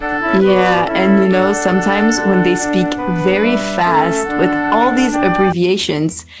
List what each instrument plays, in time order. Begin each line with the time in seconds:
0.00 bassoon D4, clarinet D4, oboe A4, flute F#5
0.21 bassoon C#4, clarinet E4, flute E5
0.40 bassoon B3, clarinet F#4, oboe B4, flute D5
0.84 bassoon C#4, clarinet E4, oboe A4, flute E5
1.27 clarinet D4, bassoon D4, flute F#5
2.14 bassoon D3
2.56 bassoon D4
2.96 bassoon B3, oboe B4
3.40 bassoon G3, flute E5
3.83 bassoon A3, clarinet C#4, oboe A4
4.23 bassoon D3, clarinet D4, flute F#5
5.11 bassoon D4, oboe D5, flute G5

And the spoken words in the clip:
Yeah, and you know, sometimes when they speak very fast with all these abbreviations,